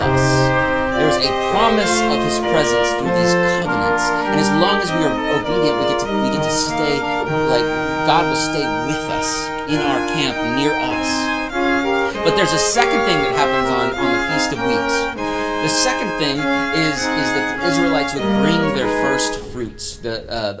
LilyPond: <<
  \new Staff \with { instrumentName = "violin" } { \time 4/4 \tempo 4 = 99 c''4. d''8 dis''4 f''8 dis''8 | d''4 c''4 ais'2 | dis''4 d''4 dis''4 f''4 | g''1 |
gis''4 g''4 gis''4 f''4 | dis''4 f''4 e''4 f''4 | g''4 gis''2 f''4 | fis''4 f''4 dis''8. cis''16 b'4 | }
  \new Staff \with { instrumentName = "oboe" } { \time 4/4 g'2 c''2 | ais'4 a'4 f'4 g'4~ | g'8 a'8 ais'2.~ | ais'1~ |
ais'2 c''4 gis'8 ais'8 | c''4 cis''4 c''8 ais'8 gis'4 | ais'4 c''2 gis'4~ | gis'2 ais'4 gis'4 | }
  \new Staff \with { instrumentName = "saxophone" } { \time 4/4 dis'4. f'8 g'4 f'4~ | f'2 d'2 | dis'4 f'4 dis'4. d'8 | dis'1 |
f'4 dis'2 f'8 g'8 | gis'4 g'2 f'8 dis'8 | cis'4 dis'2 cis'4 | dis'4 cis'4 ais4 dis'4 | }
  \new Staff \with { instrumentName = "double bass" } { \time 4/4 c4 c'4. ais8 a4 | ais4 f4 ais4 g4 | c'4 ais8 gis8 g8 dis8 ais4 | dis2. dis'4 |
d'4 dis'4 c'4 cis'4 | gis4 ais4 c'4 cis'8 c'8 | ais4 gis2 cis'4 | c'4 cis'4 g4 gis4 | }
>>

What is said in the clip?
us. There is a promise of His presence through these covenants, and as long as we are obedient, we get to we get to stay like God will stay with us in our camp near us. But there's a second thing that happens on on the Feast of Weeks the second thing is is that the Israelites would bring their first fruits the, uh,